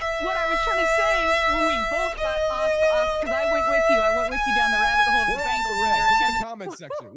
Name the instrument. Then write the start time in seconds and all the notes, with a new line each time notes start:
violin
0.00 E5
2.17 D#5
3.26 E5
4.31 G#5
5.38 A5